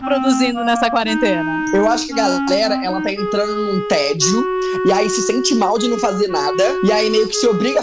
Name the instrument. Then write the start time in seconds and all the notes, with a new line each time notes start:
clarinet
0.01 C4
0.53 A#3
1.04 D#4
2.08 C#4
2.60 C4
2.85 D#4
3.14 G#4
4.17 F#4
5.73 G#4
6.27 F#4
7.29 G#4